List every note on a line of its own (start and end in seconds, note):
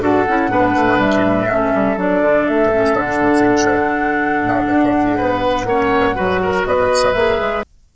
0.00 0.25 D4
0.00 0.25 F#4
0.00 0.51 A4
0.00 1.00 F#5
0.27 0.50 C#4
0.27 0.49 E4
0.49 0.74 B3
0.49 1.47 D4
0.49 1.49 B4
0.75 0.97 A3
0.97 1.46 G3
0.97 1.99 E5
1.48 1.72 A3
1.48 1.96 C#4
1.48 5.16 A4
1.74 1.97 G3
1.96 2.21 F#3
1.96 2.70 D4
1.96 2.47 D5
2.21 2.46 D3
2.47 2.95 A3
2.47 2.95 E5
2.72 2.95 C#4
2.95 4.67 D3
2.95 5.65 D4
2.95 6.64 F#5
4.69 5.18 D4
5.16 5.64 B3
5.16 5.66 B4
5.64 6.14 A#3
5.64 6.14 C#4
5.64 6.15 C#5
6.14 6.65 F#3
6.14 7.12 F#4
6.14 6.40 B4
6.42 6.66 A#4
6.64 7.14 B3
6.64 7.63 B4
6.64 7.13 D#5
7.13 7.38 A#3
7.13 7.63 G#4
7.13 7.62 E5
7.40 7.63 G#3